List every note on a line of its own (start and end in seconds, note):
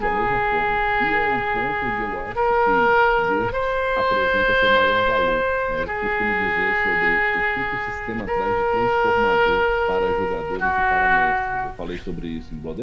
0.00 2.35 G#4
2.35 3.52 A#4
3.52 5.86 C5
5.86 8.21 G#4
8.26 10.59 A#4
10.59 11.76 F#4